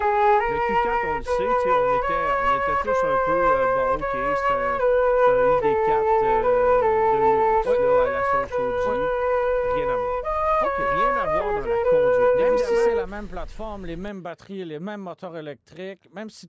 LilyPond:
\new Staff \with { instrumentName = "flute" } { \time 4/4 \tempo 4 = 147 gis'4 ais'2 b'4~ | b'4 cis''2 c''4~ | c''4.~ c''16 cis''2 b'16~ | b'4.~ b'16 a'2 b'16~ |
b'8. a'2 b'4 cis''16~ | cis''8. b'2.~ b'16~ | b'4 dis''4 cis''4. dis''8 | gis'8 ais'8 b'2 ais'4 | }